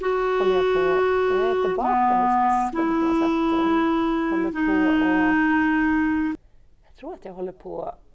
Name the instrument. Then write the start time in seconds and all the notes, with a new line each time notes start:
clarinet
0.00 F#4
1.79 B3
2.72 E4
4.52 D#4